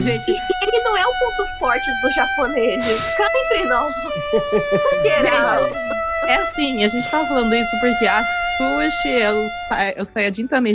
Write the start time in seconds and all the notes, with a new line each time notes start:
0.00 F#5
1.62 G5
2.46 E5
4.08 D5
5.73 E5
6.53 F5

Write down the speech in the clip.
gente, Ele não é um ponto forte dos japoneses. Cá entre nós. Geral. É assim, a gente tava falando isso porque a Sushi, o, Sa- o Sayajin também